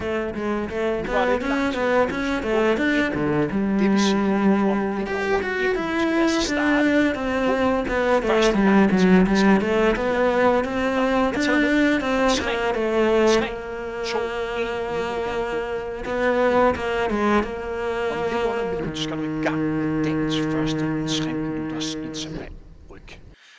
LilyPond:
\new Staff \with { instrumentName = "cello" } { \time 4/4 \tempo 4 = 86 a8 gis8 a8 b8 cis'8 b8 cis'8 a8 | d'8 d8 g2~ g16 g'8 fis'16~ | fis'16 e'4 d'4 c'4 b8 a16~ | a16 g8 fis8 g8 a8 b4 c'8.~ |
c'16 d'4 c'8 ais8 a4 ais8.~ | ais2. b4 | ais8 gis8 ais2 dis4~ | dis1 | }